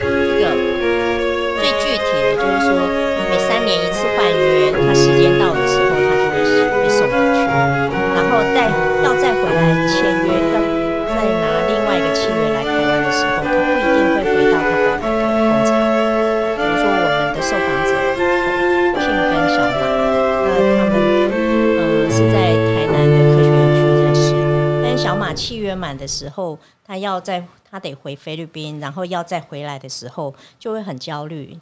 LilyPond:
<<
  \new Staff \with { instrumentName = "clarinet" } { \time 4/4 \tempo 4 = 76 cis''2 dis''4 f''8 dis''8~ | dis''2 cis''4 fis''4~ | fis''4 f''4 fis''2 | gis''4 e''2. |
fis''4 g''4 fis''4 e''4~ | e''4 f''4 g''4 a''4 | g''8 f''8 e''4 d''4 c''4 | cis''4 d''2. | }
  \new Staff \with { instrumentName = "violin" } { \time 4/4 gis'4 ais'8 cis''4 c''8 cis''4~ | cis''4 c''4 gis'4 cis''8 ais'8 | gis'8 b'4 ais'16 gis'16 ais'4 b'4~ | b'2 cis''2 |
d''8 cis''8 b'4 a'8 b'8 cis''4~ | cis''4 d''4 c''2 | d''4. c''4 b'8 a'4~ | a'1 | }
  \new Staff \with { instrumentName = "viola" } { \time 4/4 f'2 gis'2 | ais'4 gis'8 fis'8 f'4 fis'4 | dis'8 gis8 cis'2 fis'4 | e'2 a'2~ |
a'4 d'8 e'8 fis'8 gis'8 a'4~ | a'2 g'4 f'4 | d'4 g'4. f'8 e'4~ | e'4 f'2. | }
  \new Staff \with { instrumentName = "double bass" } { \time 4/4 cis'8 c'8 ais4 gis4 cis'4 | fis4 gis4 cis4 ais8 dis'8 | b4 cis'8 cis8 fis4 dis4 | e8 fis8 gis4 a8 b8 cis'8 a8 |
d'4 b8 cis'8 d'4 a4~ | a4 d'4 e'4 f'4 | b4 c'4 g4 a4 | a,4 d2. | }
>>